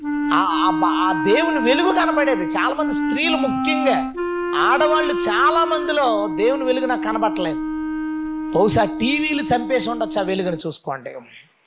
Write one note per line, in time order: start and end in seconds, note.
0.00 0.46 D4
0.46 2.74 D#4
2.74 3.20 D4
3.20 4.12 C4
4.14 5.98 F4
5.98 10.59 D#4